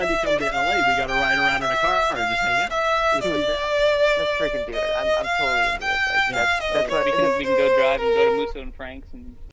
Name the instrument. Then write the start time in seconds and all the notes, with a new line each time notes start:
violin
0.00 E5
0.26 D5
0.40 E5
0.51 F5
1.08 G5
1.60 E5
2.15 F5
2.70 E5
3.20 D5
4.72 D#5
5.23 F5
5.81 G5
6.33 F5
6.60 D#5
6.88 C#5
7.43 C5
7.97 A#4